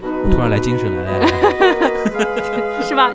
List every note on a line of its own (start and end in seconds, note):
0.00 1.05 B2
0.00 1.05 D#4
0.00 1.05 F#4
0.00 1.05 B4
1.05 1.57 B3
1.05 2.10 F#4
1.05 3.12 B4
1.05 2.11 D#5
1.57 2.09 A#3
2.09 3.12 G#3
2.09 3.12 G#4
2.09 3.12 F5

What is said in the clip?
我突然来精神来来来， 是吧？